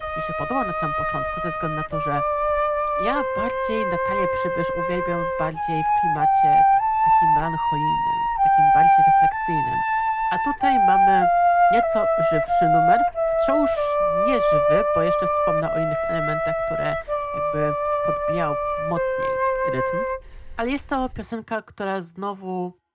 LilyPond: \new Staff \with { instrumentName = "flute" } { \time 4/4 \tempo 4 = 95 dis''2. d''4~ | d''4 c''2.~ | c''8. gis''4 g''4 a''4 ais''16~ | ais''4~ ais''16 g''4. a''4~ a''16~ |
a''8. g''4 f''4 e''4 f''16~ | f''8. e''4 d''2~ d''16~ | d''8. e''2~ e''16 d''4~ | d''2 c''2 | }